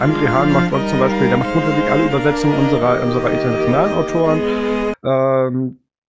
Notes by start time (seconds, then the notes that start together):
0.00 G#3 D4 F4 F5
0.37 F3
0.70 G3 D#4 A#4 D#5
1.09 F5
1.41 G#3 C5
2.10 A#3 D4 A#4
2.49 D#5
2.81 D#3 A#3 G4
4.23 G#3 B3 G#4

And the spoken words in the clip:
André Hahn macht bei uns zum Beispiel, der macht grundsätzlich alle Übersetzungen unserer, unserer internationalen Autoren. Ähm,